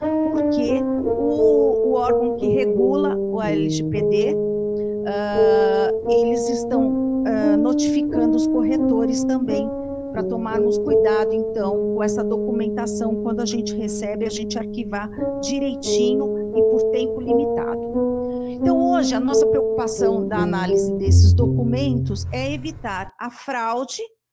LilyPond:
\new Staff \with { instrumentName = "tuba" } { \time 4/4 \tempo 4 = 87 dis'8 d'8 c'8 ais8 a4 ais8 gis8 | g4 dis8. gis2 a16~ | a8. ais4 c'4 d'4 dis'16~ | dis'8. c'4 cis'4 fis8 gis8 a16~ |
a8. gis2.~ gis16~ | gis2 cis'4 gis4 | a4 ais4 b4 c'4 | a4 g8 f8 g8 f,8 c4 | }